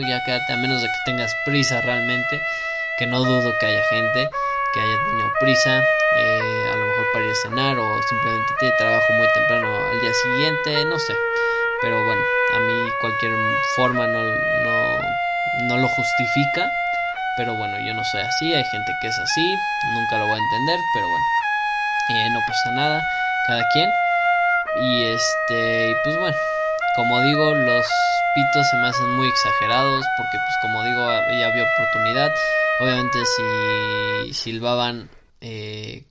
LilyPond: \new Staff \with { instrumentName = "trumpet" } { \time 4/4 \tempo 4 = 56 fis''4 e''2 dis''4 | cis''4 dis''4 b'4 cis''4 | dis''4 b'4 ais'4 b'4 | cis''4 dis''4 f''2 |
fis''2 gis''4 ais''4 | gis''4 fis''4 f''4 dis''4~ | dis''4 f''8 dis''8 f''4 cis''4 | fis''4 e''4 dis''8. cis''16 b'4 | }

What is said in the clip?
ya quédate a menos de que tengas prisa realmente, que no dudo que haya gente que haya tenido prisa, eh, a lo mejor para ir a cenar o simplemente tiene trabajo muy temprano al día siguiente, no sé, pero bueno, a mí cualquier forma no, no, no lo justifica, pero bueno, yo no soy así, hay gente que es así, nunca lo voy a entender, pero bueno, eh, no pasa nada cada quien. Y este, pues bueno, como digo, los pitos se me hacen muy exagerados porque pues como digo, ya había oportunidad. Obviamente si silbaban eh,